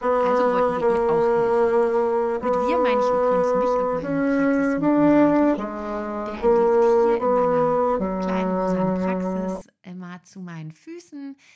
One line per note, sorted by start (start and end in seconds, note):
0.01 0.80 B3
0.80 2.40 A#3
2.41 4.01 B3
4.01 4.80 C#4
4.80 5.57 D4
5.57 6.37 G#3
6.41 7.19 A#3
7.19 7.99 B3
7.99 9.59 F#3